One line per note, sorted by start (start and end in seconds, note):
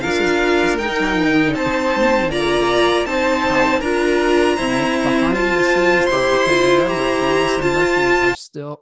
0.00 0.78 D4
0.00 0.77 F4
0.00 1.54 A#4
0.00 0.76 F5
0.78 1.53 D#4
0.78 2.31 D#4
0.78 1.54 G5
1.53 2.29 C4
1.53 2.31 C5
1.53 2.30 A5
2.29 3.05 A#3
2.29 3.06 F4
2.29 3.06 D5
2.29 3.06 A#5
3.05 3.81 C4
3.05 3.81 D#4
3.05 3.79 C5
3.05 3.81 A5
3.79 4.57 D4
3.79 4.59 F4
3.79 4.55 A#4
3.79 5.33 A#5
4.55 5.35 C4
4.55 5.32 E4
4.55 8.35 C5
5.32 6.08 F4
5.32 6.11 F4
5.32 6.05 A5
6.05 7.60 E4
6.05 6.47 G4
6.05 6.81 C6
6.47 6.85 F4
6.86 7.61 G4
6.86 7.61 A#5
7.61 8.35 F4
7.61 8.35 A5